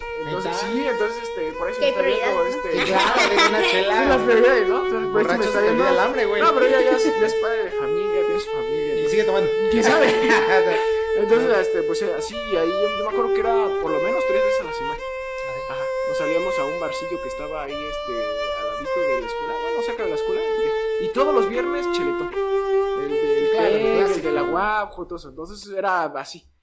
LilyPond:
\new Staff \with { instrumentName = "violin" } { \time 4/4 \tempo 4 = 78 ais'2 b'2 | ais'4 fis'2 b'4 | a'2 gis'4 a'4~ | a'1 |
d''4 g'4 c''4 ais'8 c''8~ | c''2. d''4~ | d''8 c''8 ais'4 a'4. g'8 | f'4 g'4 a'4 g'8 f'8 | }